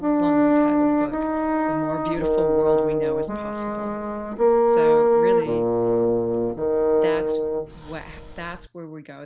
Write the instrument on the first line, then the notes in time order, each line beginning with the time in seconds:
bassoon
0.00 D4
1.10 D#4
2.18 D#3
3.27 G#3
4.37 A#3
5.44 A#2
6.56 D#3